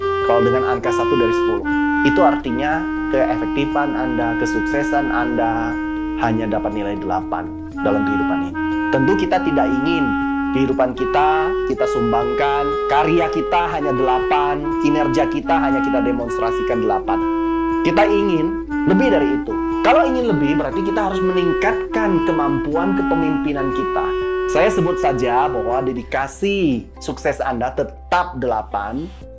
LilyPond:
\new Staff \with { instrumentName = "clarinet" } { \time 4/4 \tempo 4 = 74 g'4 f'4 d'4 dis'4~ | dis'1~ | dis'4. cis'4 dis'4 cis'8~ | cis'4. fis'4 gis'4.~ |
gis'4 fis'4 e'4 cis'4 | fis'4 e'2 d'4 | e'4 d'8 e'8 fis'4 e'4 | cis'4 fis'2. | }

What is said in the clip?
Kalau dengan angka satu dari sepuluh. Itu artinya keefektifan Anda, kesuksesan Anda hanya dapat nilai delapan dalam kehidupan ini. Tentu kita tidak ingin kehidupan kita, kita sumbangkan, karya kita hanya delapan, kinerja kita hanya kita demonstrasikan delapan. Kita ingin lebih dari itu. Kalau ingin lebih, berarti kita harus meningkatkan kemampuan kepemimpinan kita. Saya sebut saja bahwa dedikasi sukses Anda tetap delapan,